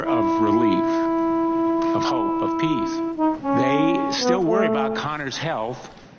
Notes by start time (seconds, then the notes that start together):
0.00 E4
3.15 D#4
3.39 C#4
4.18 B3
4.42 A3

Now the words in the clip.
of relief, of hope, of peace. They still worry about Connor's health,